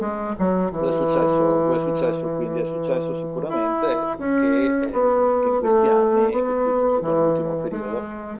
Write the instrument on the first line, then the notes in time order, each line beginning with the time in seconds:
bassoon
0.00 G#3
0.39 F#3
0.71 E3
3.48 E4
4.18 C#4
4.92 B3
5.62 A3
6.31 B3
7.01 E3
7.70 G#3